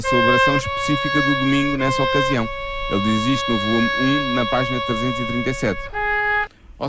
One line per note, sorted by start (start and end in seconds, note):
0.03 0.62 C5
0.62 1.78 C#5
1.78 2.36 C5
2.36 5.89 C#5
5.93 6.47 G#4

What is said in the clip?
celebração específica do domingo nessa ocasião. Ele diz isto no volume 1, na página 337. Ou